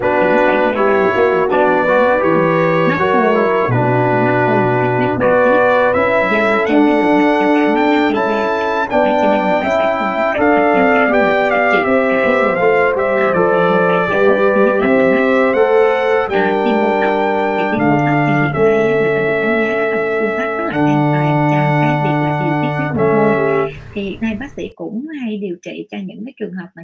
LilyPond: <<
  \new Staff \with { instrumentName = "trumpet" } { \time 4/4 \tempo 4 = 81 b'4 cis''4 d''4 cis''4~ | cis''4 b'2 d''4 | e''4 fis''4. g''8 a''4 | g''2 f''4 g''8 f''8 |
e''4 f''8 e''8 d''2 | e''4 fis''4 g''2 | f''4 e''2. | fis''2. e''4 | }
  \new Staff \with { instrumentName = "horn" } { \time 4/4 fis'4 g'8 fis'4 b'4. | ais'4 fis'2 b'4~ | b'8 a'2.~ a'8 | d''4 e''4 d''2 |
c''2. b'4 | c''2 ais'2 | a'1~ | a'2.~ a'8 g'8 | }
  \new Staff \with { instrumentName = "trombone" } { \time 4/4 d'4 e'4 d'8 fis'8 g'4 | fis'8 e'8 d'2 fis'4 | e'4 d'2 e'4 | d'4 e'4 a'4 g'4~ |
g'4 f'8 g'8 a'4 g'4~ | g'4 a'4 d'2~ | d'4 cis'2. | d'2. cis'4 | }
  \new Staff \with { instrumentName = "tuba" } { \time 4/4 b4. ais8 b4 e4 | fis4 b,2 b4 | cis'4 d'2 cis'4 | b4 cis'4 d'8 c'8 b4 |
c'8 b8 a8 g8 f4 g4 | c'4 a4 g2 | d4 a2. | d2. a4 | }
>>